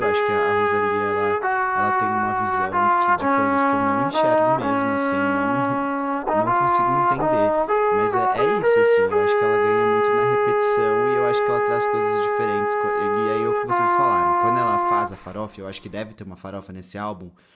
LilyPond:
\new Staff \with { instrumentName = "trombone" } { \time 4/4 \tempo 4 = 127 gis'2. fis'4~ | fis'4.~ fis'16 f'4 cis'4~ cis'16~ | cis'8. dis'4 cis'2~ cis'16~ | cis'4~ cis'16 dis'8 f'4. dis'8.~ |
dis'16 gis'4 fis'8 gis'8 ais'4 gis'8.~ | gis'1~ | gis'1~ | gis'4 f'2. | }